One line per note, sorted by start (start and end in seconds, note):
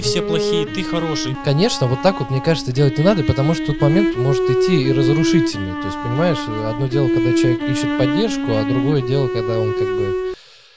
0.01 0.66 G#3
0.66 1.33 D#4
1.33 2.71 C#4
2.76 3.78 D#4
3.78 4.12 E4
4.12 4.81 F#4
4.83 5.52 E4
5.52 6.90 D4
6.91 7.59 E4
7.59 8.24 D4
8.24 8.93 C#4
8.97 10.34 F#4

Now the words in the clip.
все плохие, ты хороший. Конечно, вот так вот, мне кажется, делать не надо, потому что тут момент может идти и разрушительный. То есть, понимаешь, одно дело, когда человек ищет поддержку, а другое дело, когда он как бы...